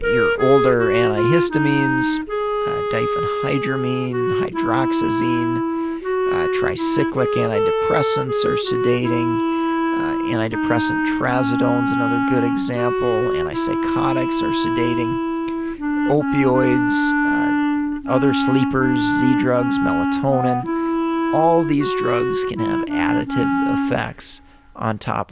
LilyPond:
\new Staff \with { instrumentName = "clarinet" } { \time 4/4 \tempo 4 = 80 ais'8 gis'8 fis'8 f'8 dis'4 gis'4~ | gis'4. fis'8 e'2 | fis'4 e'8 gis'8 a'4 gis'8 fis'8 | e'2 dis'4 cis'4~ |
cis'4 fis'4 e'2~ | e'4 d'8 cis'8 d'2 | cis'4 d'4 cis'4 b8 e'8~ | e'4 fis'4 e'8 d'8 cis'4 | }